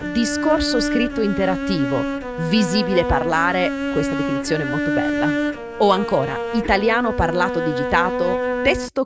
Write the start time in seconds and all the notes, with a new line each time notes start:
0.00 D4
1.11 C#4
2.21 B3
3.33 C#4
4.45 D4
5.53 A#3
6.66 B3